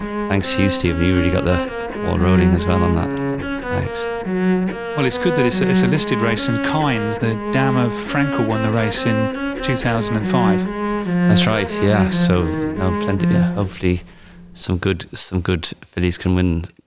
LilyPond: \new Staff \with { instrumentName = "cello" } { \time 4/4 \tempo 4 = 141 gis4 c'4 cis'4. c'8 | ais8 gis8 fis4 gis4 cis4 | cis'8 b8 ais4 fis4 ais4 | b4 fis4 gis4 cis'4 |
ais4 gis2 cis'4 | c'8 ais8 c'4 cis'8 c'8 ais8 gis8 | fis4 gis4 f4 ais8 gis8 | fis8 f8 dis4 gis4 f4 | }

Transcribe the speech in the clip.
thanks to you, Stephen. You really got the ball rolling as well on that. So thanks. Well, it's good that it's a, it's a listed race, and Kind, the dam of Frankel, won the race in 2005. That's right. Yeah. So you know, plenty. Hopefully, some good some good fillies can win.